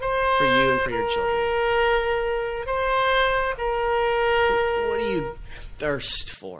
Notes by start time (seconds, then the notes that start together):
0.00 C5
0.91 A#4
2.66 C5
3.58 A#4